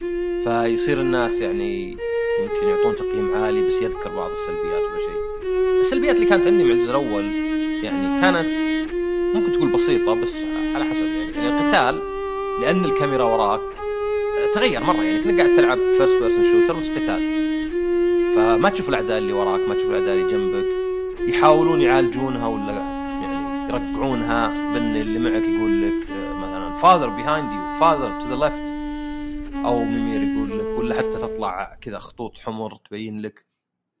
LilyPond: \new Staff \with { instrumentName = "viola" } { \time 4/4 \tempo 4 = 61 f'2 ais'8 gis'8 fis'4 | gis'4. fis'8 f'4 dis'4 | cis'8 dis'8 f'4. dis'4 d'8 | g'2 gis'4 dis'8 f'8 |
fis'8 f'8 dis'4 f'4 fis'4~ | fis'4. f'4 cis'4.~ | cis'8 d'4 e'4 d'4.~ | d'2 cis'4 a4 | }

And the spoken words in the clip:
فيصير الناس يعني يمكن يعطون تقييم عالي بس يذكر بعض السلبيات ولا شيء. السلبيات اللي كانت عندي مع الجزء الأول يعني كانت ممكن تقول بسيطة بس على حسب يعني. يعني القتال لأن الكاميرا وراك آه، تغير مرة يعني كأنك قاعد تلعب first person shooter بس قتال. فما تشوف الأعداء اللي وراك ما تشوف الأعداء اللي جنبك. يحاولون يعالجونها ولا يعني يرقعونها بإن اللي معك يقول لك آه، مثلا father behind you father to the left أو Mimir يقول لك ولا حتى تطلع كذا خطوط حمر تبين لك.